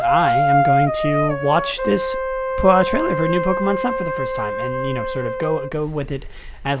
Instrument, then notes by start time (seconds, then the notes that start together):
flute
0.00 F5
0.86 D#5
1.29 C#5
1.77 C5